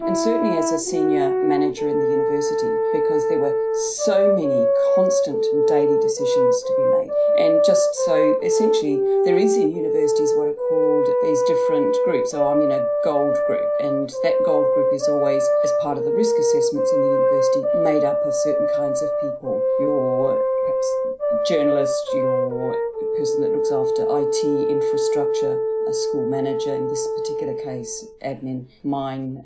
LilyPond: \new Staff \with { instrumentName = "horn" } { \time 4/4 \tempo 4 = 68 e'4 fis'4 a'2~ | a'8 d''8 cis''4 a'4 b'8 c''8 | d''4 c''8 a'8 g'4 a'4 | b'2 d''2 |
c''4 d''4 ais'4 c''4 | d''2 c''2 | d''4 c''8 ais'8 a'2~ | a'1 | }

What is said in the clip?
And certainly as a senior manager in the university, because there were so many constant and daily decisions to be made. And just so essentially, there is in universities what are called these different groups. So I'm in a gold group, and that gold group is always, as part of the risk assessments in the university, made up of certain kinds of people. Your perhaps journalist, your person that looks after IT infrastructure, a school manager in this particular case, admin, mine